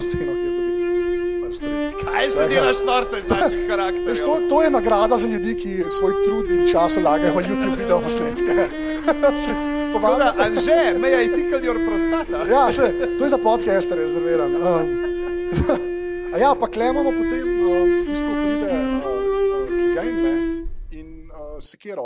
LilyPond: \new Staff \with { instrumentName = "viola" } { \time 4/4 \tempo 4 = 93 f'2~ f'8 d'8 g'4~ | g'4 f'2.~ | f'4 g'4 f'8 dis'8 d'8 c'8 | ais4 f'8 dis'8 d'2 |
f'2 e'4 f'4~ | f'1~ | f'2 e'4 f'4 | d'4 c'8 g'4 f'8 e'4 | }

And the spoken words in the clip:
sceno, kjer dobi par storiti. Kaj se delaš norca iz naših karakterjev? to, to je nagrada za ljudi, ki svoj trud in čas vlagajo v YouTube video posnetke. Povabite- Anže, may I tickle your prostata? Ja, še, to je za podcaster rezerviran. Um, a ja, pa klemamo potem, um, v bistvu pride uh, uh, kligajn ne, in uh, sekiro